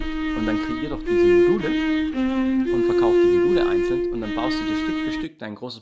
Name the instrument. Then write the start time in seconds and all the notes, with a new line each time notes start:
viola
0.00 D#4
1.06 F4
1.59 D#4
2.13 C4
2.65 F4
4.22 D#4